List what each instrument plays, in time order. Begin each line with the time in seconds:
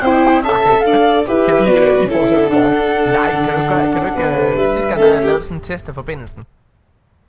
0.00 tuba C4, viola E4, violin C5, flute G5
0.43 tuba C#4, viola A4, violin E5, flute A5
0.80 tuba D4, flute F5
0.86 violin D5
1.25 tuba E4, viola G4, violin B4, flute E5
1.66 tuba B3, viola F#4, flute D5
2.04 tuba C#4, viola E4, violin A4
2.11 flute E5
2.49 tuba D4, viola D4, flute F#5
3.31 tuba D3
3.73 tuba D4
3.93 tuba C#4
4.15 tuba B3, violin B4
4.34 tuba A3
4.54 tuba G3, flute E5
4.95 tuba A3, viola C#4, violin A4
5.22 violin G4